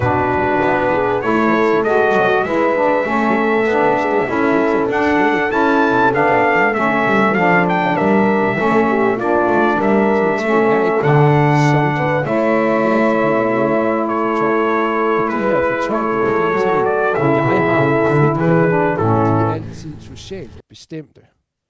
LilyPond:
<<
  \new Staff \with { instrumentName = "trumpet" } { \time 4/4 \tempo 4 = 98 b'2 cis''4 dis''4 | e''1 | fis''4 a''4 f''4 e''4 | f''8 g''8 e''2 d''4 |
e''2 fis''2 | e''2. cis''4~ | cis''4 b'4 cis''4. d''8 | e''2 b'4 a'4 | }
  \new Staff \with { instrumentName = "horn" } { \time 4/4 fis'4. gis'8 a'2 | b'4 a'4. gis'8 a'4~ | a'1~ | a'4 ais'4 a'8 g'8 f'4 |
ais'4 a'2~ a'8 b'8 | cis''2. a'4~ | a'4 b'4 a'2~ | a'8 gis'8 a'4 gis'4 e'4 | }
  \new Staff \with { instrumentName = "saxophone" } { \time 4/4 d'2 e'4 fis'4 | e'8 d'8 cis'4 d'4 e'4 | d'4 e'4 d'4 cis'4 | d'2 cis'4 d'4~ |
d'4 cis'4 d'2 | e'1~ | e'2. fis'4 | e'2~ e'8 d'8 cis'4 | }
  \new Staff \with { instrumentName = "double bass" } { \time 4/4 b,4 b4 a4 gis8 fis8 | gis4 a4 b4 cis'4 | d'4 cis'4 b4 a8 g8 | f4 g4 a4 ais8 a8 |
g4 a4 d2 | a1~ | a4 gis4 a8 gis8 fis4 | cis8 b,8 cis8 d8 e4 a,4 | }
>>